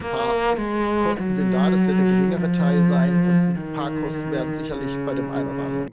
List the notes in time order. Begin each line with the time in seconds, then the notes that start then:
0.00 A#3
0.57 G#3
1.19 F#3
2.37 F3
3.55 D#3
4.70 C#3